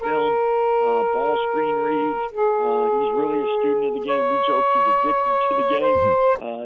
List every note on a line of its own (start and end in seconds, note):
0.00 2.31 A#4
2.31 4.06 G#4
4.06 5.79 C#5
5.79 6.38 C5